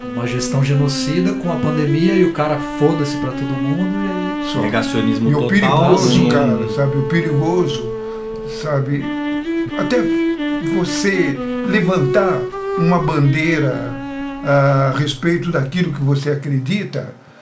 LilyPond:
\new Staff \with { instrumentName = "viola" } { \time 4/4 \tempo 4 = 127 b4. c'4. b4 | e'4 d'2 cis'4 | d'2 cis'4 a4~ | a1~ |
a2. d'4 | e'8 d'8 e'4 d'8 e'8 d'8 cis'8 | b4 fis'4. g'4 fis'16 e'16 | dis'4 cis'2. | }